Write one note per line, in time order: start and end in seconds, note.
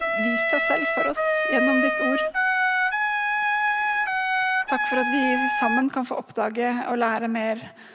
0.00 1.14 E5
1.15 2.31 D#5
2.33 2.91 F#5
2.91 4.06 G#5
4.06 4.64 F#5
4.67 5.82 G#5